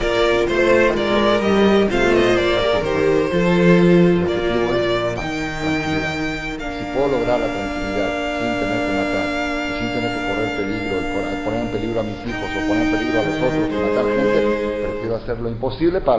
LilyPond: <<
  \new Staff \with { instrumentName = "violin" } { \time 4/4 \tempo 4 = 127 d''4 c''4 d''4 dis''4 | f''8 dis''8 d''4 c''2~ | c''4 d''2 g''4~ | g''2 f''2~ |
f''1~ | f''1~ | f''2 g''2~ | g''4 c''2. | }
  \new Staff \with { instrumentName = "violin" } { \time 4/4 ais'4 c''4 ais'2 | c''4. ais'4. a'4~ | a'4 ais'2.~ | ais'1~ |
ais'1~ | ais'1~ | ais'1~ | ais'4 gis'2. | }
  \new Staff \with { instrumentName = "viola" } { \time 4/4 f'2. g'4 | f'4. g'16 gis'16 g'4 f'4~ | f'2. dis'4~ | dis'2 d'2~ |
d'1~ | d'1~ | d'2 dis'2~ | dis'1 | }
  \new Staff \with { instrumentName = "cello" } { \time 4/4 ais4 a4 gis4 g4 | a4 ais4 dis4 f4~ | f4 ais4 ais,4 dis4~ | dis2 ais2~ |
ais1~ | ais1~ | ais2 dis'2 | dis4 gis2. | }
>>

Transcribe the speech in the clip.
objetivo, lo principal es el objetivo. El objetivo no es demostrar quién es más fuerte. El objetivo es paz, tranquilidad. Y si puedo lograr la tranquilidad sin tener que matar y sin tener que correr peligro y poner en peligro a mis hijos o poner en peligro a los otros y matar gente, prefiero hacer lo imposible para